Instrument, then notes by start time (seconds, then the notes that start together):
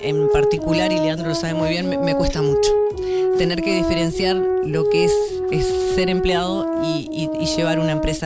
horn
0.00 G#4
0.57 D#4
1.16 E4
1.47 D#4
1.76 C#4
2.34 G#4
2.94 F#4
3.51 E4
4.10 F#4
4.68 G#4
5.27 F#4
6.43 E4
7.05 D#4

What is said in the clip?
en particular, y Leandro lo sabe muy bien, me, cuesta mucho. Tener que diferenciar lo que es, ser empleado y, llevar una empresa